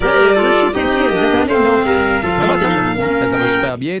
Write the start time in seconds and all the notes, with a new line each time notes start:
0.00 G3 G4 A#4 D5
0.35 F4 A4
0.73 C4 D#4 G4 D#5
1.09 A#3 D4
1.48 A3 C4 C5 F5
1.84 G3 A#4
2.22 F3 F4 A4
2.60 D#4
2.94 A#3 C#4 A#4
3.32 G5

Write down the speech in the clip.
Hey, euh, monsieur Tessier, vous êtes en ligne donc? Comment ça va? Ça, va super bien.